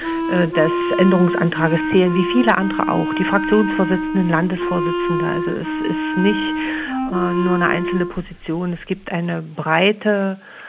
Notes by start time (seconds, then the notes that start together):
0.00 E4
0.49 F4
1.50 D#4
2.02 F4
2.55 D#4
4.55 F4
5.60 D#4
6.85 C4
7.10 F4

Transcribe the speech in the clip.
äh, des Änderungsantrages zählen, wie viele andere auch, die Fraktionsvorsitzenden, Landesvorsitzende. Also es ist nicht äh, nur eine einzelne Position, es gibt eine breite